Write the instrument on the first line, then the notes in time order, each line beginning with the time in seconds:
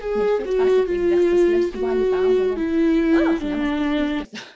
viola
0.00 G#4
0.45 F#4
0.86 F4
1.74 F#4
2.56 E4
3.40 D4